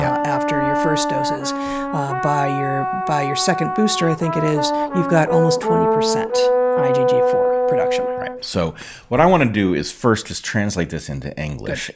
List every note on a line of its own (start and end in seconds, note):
0.00 1.39 D4
1.39 2.09 C#4
2.09 4.18 F#4
4.21 4.54 E4
4.54 4.89 D4
4.89 5.24 C#4
5.25 5.60 B3
5.62 6.29 A3
6.29 8.38 B3